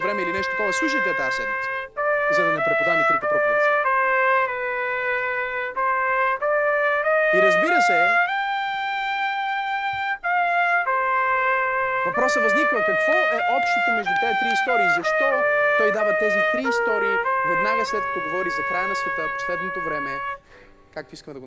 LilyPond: \new Staff \with { instrumentName = "trumpet" } { \time 4/4 \tempo 4 = 94 c''2. d''4 | e''4 d''4 c''4 b'4~ | b'4 c''4 d''4 dis''4 | f''4 g''2. |
f''4 c''2 d''4 | dis''4 f''4 g''4 f''8 dis''8 | d''4 dis''4 ais'4 c''4 | cis''1 | }